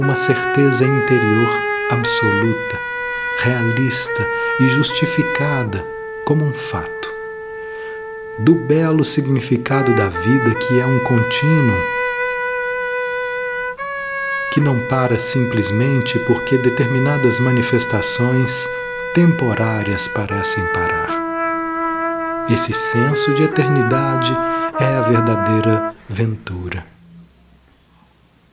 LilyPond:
\new Staff \with { instrumentName = "trumpet" } { \time 4/4 \tempo 4 = 74 fis'4 gis'4. ais'8 b'4~ | b'4 ais'4 b'4 a'4~ | a'1 | g'8 a'8 b'2.~ |
b'4 cis''4 b'2~ | b'1~ | b'4 a'4 e'2 | a'8 gis'8 fis'8 e'4 dis'8 e'4 | }